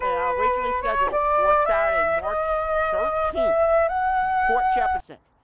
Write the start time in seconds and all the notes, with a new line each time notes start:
0.00 B4
0.82 C#5
1.11 D5
1.65 E5
2.21 D#5
3.34 E5
3.88 F#5